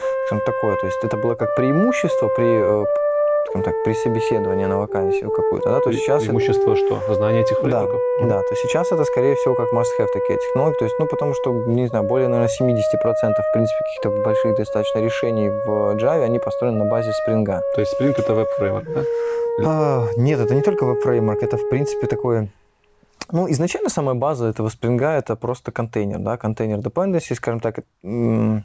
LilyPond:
\new Staff \with { instrumentName = "horn" } { \time 4/4 \tempo 4 = 86 c''2 d''4 c''4 | d''4 a'2 g'8 a'8 | b'8 a'8 g'4 c''4 b'4~ | b'1~ |
b'4 cis''4 dis''2 | c''4 cis''2. | dis''4 cis''2 ais'4~ | ais'4 gis'2. | }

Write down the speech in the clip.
скажем, такое, то есть это было как преимущество при, э, скажем так, при собеседовании на вакансию какую-то, да, то есть сейчас это- Преимущество что? Знание этих да, фреймворков? да, то есть сейчас это, скорее всего, как must-have такие технологии. То есть, ну, потому что, не знаю, более, наверное, 70% в принципе каких-то больших достаточно решений в Java, они построены на базе Spring. То есть Spring это веб-фреймворк, да? А, нет, это не только веб-фреймворк, это, в принципе, такое... Ну, изначально самая база этого Spring это просто контейнер, да, контейнер dependency, скажем так,